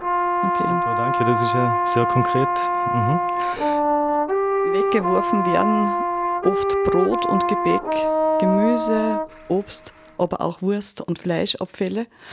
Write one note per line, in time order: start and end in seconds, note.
0.00 3.57 F4
3.59 4.28 D4
4.28 4.99 G4
5.02 6.42 F4
6.42 7.10 G4
7.10 7.82 F4
7.85 9.28 D#4